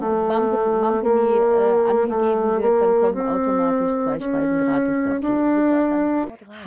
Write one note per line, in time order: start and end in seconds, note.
0.00 1.03 A3
1.03 2.08 A#3
2.08 2.61 A3
2.61 3.13 A#3
3.13 4.19 C4
4.19 5.21 C#4
5.21 6.26 D4